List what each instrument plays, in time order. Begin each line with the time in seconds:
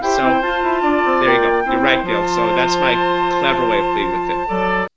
0.00 bassoon E4, clarinet G4, oboe C5, flute G5
0.20 bassoon C4, clarinet E4
0.41 bassoon F4, clarinet F4, flute A5
0.62 bassoon E4
0.81 bassoon D4, oboe D5
1.04 bassoon C4
1.25 bassoon A#3, flute G5
1.64 bassoon C4, clarinet E4, oboe C5
2.02 bassoon F3, clarinet F4, flute A5
4.47 bassoon F#3, clarinet A4, oboe D5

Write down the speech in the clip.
So there you go. You're right, Gil. So that's my clever way of pleading the fifth.